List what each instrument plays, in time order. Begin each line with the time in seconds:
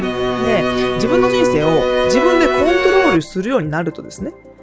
0.00 cello B2, viola B3, violin F#4 D#5
1.05 violin B4
1.59 cello B3, viola F#4, violin B4 D#5
2.13 violin E5
2.65 cello A#3, violin C#5 F#5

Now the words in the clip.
で、自分の人生を自分でコントロールするようになるとですね、